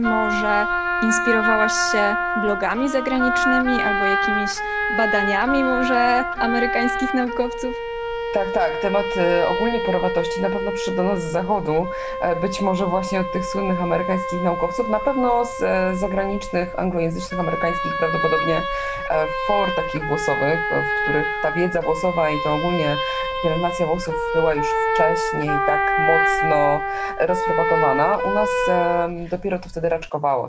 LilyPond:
\new Staff \with { instrumentName = "oboe" } { \time 4/4 \tempo 4 = 66 f'2. dis'8 f'8 | g'4 gis'4 f'4 g'4 | ais'1~ | ais'4 c''2.~ |
c''2. cis''4~ | cis''4 c''4 gis'2 | c''2~ c''8 ais'8 a'4 | g'2 a'4 b'4 | }